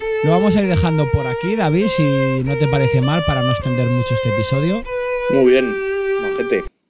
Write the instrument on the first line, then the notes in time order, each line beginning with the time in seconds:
violin
0.00 A4
0.61 A#4
1.79 C5
2.46 A#4
3.01 D5
3.61 C5
4.85 B4
5.44 G4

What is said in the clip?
Lo vamos a ir dejando por aquí, David, si no te parece mal, para no extender mucho este episodio. muy bien, majete.